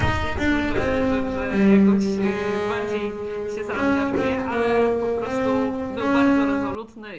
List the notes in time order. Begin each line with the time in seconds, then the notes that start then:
0.00 D#4
0.38 D4
0.77 C4
1.51 G3
2.24 G#3
3.75 C#4
4.16 C4
4.50 A#3
5.25 C4
5.99 C#4